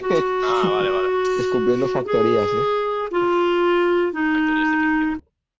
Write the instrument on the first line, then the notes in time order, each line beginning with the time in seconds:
clarinet
0.00 F#4
2.05 G#4
3.11 F4
4.12 D#4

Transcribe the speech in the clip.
Ah, vale, vale. Descubriendo factorías, ¿no? Factorías de ficción.